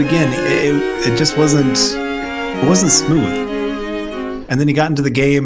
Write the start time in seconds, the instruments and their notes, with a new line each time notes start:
0.00 cello C4, viola D#4, violin C5 G#5
0.34 cello D4, viola F4
0.65 cello D#4, viola F#4, violin A#4 F#5
0.96 cello C#4, viola F4
1.26 cello C4, viola D#4, violin G#4
1.58 cello G#3, viola C4
1.89 viola C#4, cello C#4, violin F5
2.23 cello A#3, violin A#4
2.53 cello F#3, violin D#5
2.82 cello D#3, violin F#4 F5
2.98 violin F#5
3.14 cello G#3, viola C4, violin G#4 F5
3.46 viola C#4, violin D#5
3.81 viola D#4
4.11 viola C4, violin F#4